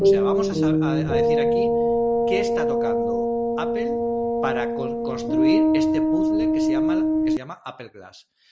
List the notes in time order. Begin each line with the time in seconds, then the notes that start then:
0.00 G3
0.51 D#3
1.09 A#3
5.28 D#4